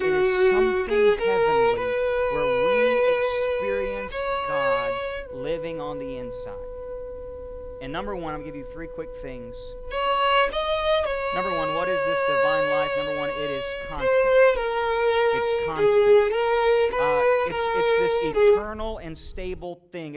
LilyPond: \new Staff \with { instrumentName = "violin" } { \time 4/4 \tempo 4 = 103 fis'4. gis'8 ais'4 b'4~ | b'2. cis''4~ | cis''4 b'2.~ | b'1~ |
b'4 cis''4 dis''4 cis''4~ | cis''1 | c''4 ais'2 gis'4 | ais'4 b'4 ais'4. gis'8 | }